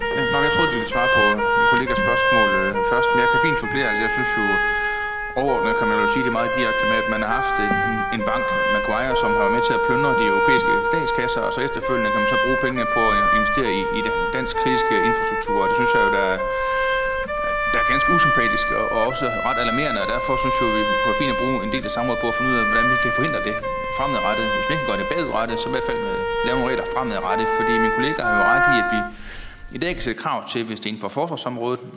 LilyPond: \new Staff \with { instrumentName = "oboe" } { \time 4/4 \tempo 4 = 66 ais'4 c''8 ais'8 c''4 ais'4 | gis'2 ais'4 c''4 | g'4 c''4 ais'2~ | ais'4 c''4 d''4 ais'4 |
a'4 ais'4 c''4 d''4~ | d''4 e''4 c''2 | d''2 c''2 | ais'2 a'4 f'4 | }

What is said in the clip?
Ja, nå, jeg troede, du ville svare på øh, min kollegas spørgsmål øh, først, men jeg kan fint supplere. Altså, jeg synes jo, overordnet kan man jo sige det meget direkte med, at man har haft en, en bank, Maguire, som har været med til at plyndre de europæiske statskasser, og så efterfølgende kan man så bruge pengene på at investere i, i dansk kritiske infrastruktur, og det synes jeg jo, der er, der er ganske usympatisk og, også ret alarmerende, og derfor synes jeg, at vi kunne være fint at bruge en del af samrådet på at finde ud af, hvordan vi kan forhindre det fremadrettet. Hvis man ikke kan gøre det bagudrettet, så i hvert fald øh, lave nogle regler fremadrettet, fordi min kollega har jo ret i, at vi i dag kan sætte krav til, hvis det er inden for forsvarsområdet,